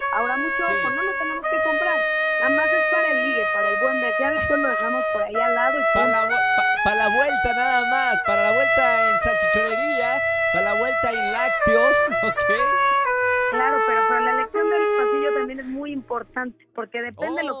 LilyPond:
\new Staff \with { instrumentName = "trumpet" } { \time 4/4 \tempo 4 = 124 cis''2. dis''4~ | dis''1~ | dis''2. e''4~ | e''4 fis''4 gis''4 fis''4~ |
fis''4 e''2 dis''4 | e''2. fis''8 e''8 | d''4 e''8 d''8 cis''4 b'4 | a'2 gis'2 | }